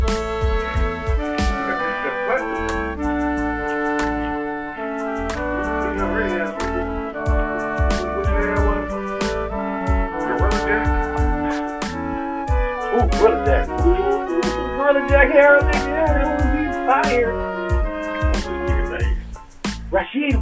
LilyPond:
<<
  \new Staff \with { instrumentName = "flute" } { \time 4/4 \tempo 4 = 101 e''2 fis''4 g''4~ | g''4 fis''2. | e''4 d''4 e''2 | d''1 |
e''4 fis''2. | gis''4. fis''8 f''4 fis''4 | gis''2 fis''2 | f''4 dis''2 cis''4 | }
  \new Staff \with { instrumentName = "oboe" } { \time 4/4 cis''2 d''2 | cis''4 a'2.~ | a'8 g'8 fis'4 b'4 a'8 e'8 | fis'2 a'4 b'4 |
a'1~ | a'4 d''4 cis''8 b'8 ais'4 | dis''4 cis''8 b'8 ais'4 gis'4~ | gis'4 ais'4 c''4 gis'4 | }
  \new Staff \with { instrumentName = "clarinet" } { \time 4/4 a'2. b'4 | e'4 d'2. | cis'4 d'2 cis'4 | a2 d'4 g'4 |
cis'4 d'2. | e'4 b'8 a'8 gis'4 fis'4~ | fis'4 f'4 fis'4 dis'4 | f'8 gis'8 fis'8 f'8 dis'4 f'4 | }
  \new Staff \with { instrumentName = "bassoon" } { \time 4/4 a2 d'8 cis'8 b4 | a4 d'4 d2 | a4 b8 a8 g4 a4 | d2 fis4 g8 a8 |
g8 fis8 e8 d4. d'4 | cis'4 b4 cis'4 dis'8 cis'8 | b4 cis'4 dis'4 c'4 | cis'4 fis4 gis4 cis4 | }
>>